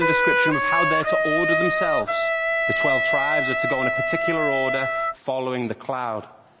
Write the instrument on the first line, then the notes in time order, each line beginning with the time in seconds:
trumpet
0.00 B4
0.51 C#5
1.03 D#5
2.06 E5